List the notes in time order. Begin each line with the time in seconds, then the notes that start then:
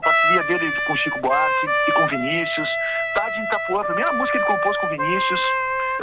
0.02 E5
0.39 D5
1.29 C5
1.66 D5
2.10 E5
3.81 D5
4.97 C5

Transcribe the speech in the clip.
parceria dele com Chico Buarque e com Vinícius, Tarde em Itapuã, a primeira música que ele compôs com Vinícius, eu